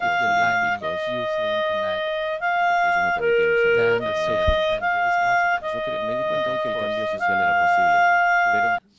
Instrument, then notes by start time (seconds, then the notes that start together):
clarinet
0.00 F5
0.80 D#5
2.40 F5
3.19 A#4
3.99 D#5
4.80 F5
5.61 D#5
7.19 F5